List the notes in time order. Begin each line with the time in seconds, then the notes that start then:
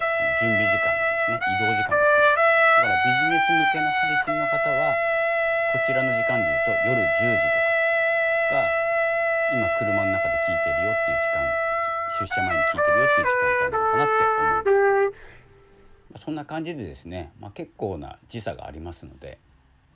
0.00 E5
1.40 F#5
1.90 D5
2.36 E5
2.83 F#5
3.30 G5
3.76 F#5
4.26 E5
12.30 F#5
12.50 E5
12.77 D5
13.23 B4
13.72 A4
14.65 G4